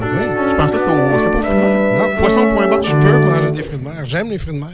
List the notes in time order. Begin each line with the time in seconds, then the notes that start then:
0.00 D4 F#4 A4
0.36 C#4
0.72 B3 D5
1.09 A3
1.42 G3 B4 E5
2.15 A3 C#4 A4
2.52 G4
2.83 D3 A3 F#4 D5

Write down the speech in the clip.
Oui. Je pensais que c'était au- c'était pas aux fruits de mer. Non. Poisson, point barre? Je peux manger des fruits de mer. J'aime les fruits de mer.